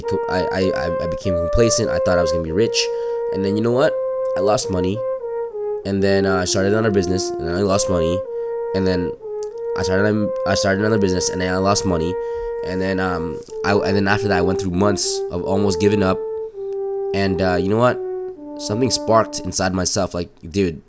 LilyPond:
\new Staff \with { instrumentName = "horn" } { \time 4/4 \tempo 4 = 98 ais'4 c''4 d''4 c''4 | ais'2 c''4. ais'8 | c''8 ais'8 gis'8 g'4 f'4.~ | f'8 c''4 ais'4. gis'8 ais'8~ |
ais'8 c''4 ais'2~ ais'8~ | ais'2 a'4 g'4 | f'8 g'8 a'2 g'4~ | g'4 fis'4 d'2 | }